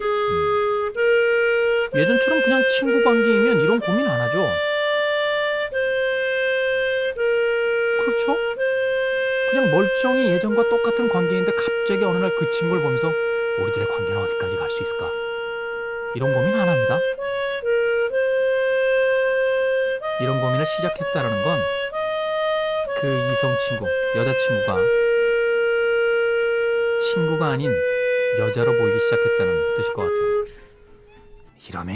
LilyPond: \new Staff \with { instrumentName = "clarinet" } { \time 4/4 \tempo 4 = 63 gis'4 ais'4 c''4 ais'4 | d''2 c''4. ais'8~ | ais'4 c''2 ais'4~ | ais'1~ |
ais'4 c''4 cis''8 ais'8 c''4~ | c''4 dis''4 cis''4 dis''4 | cis''4 c''4 ais'2~ | ais'4 b'4 ais'4. gis'8 | }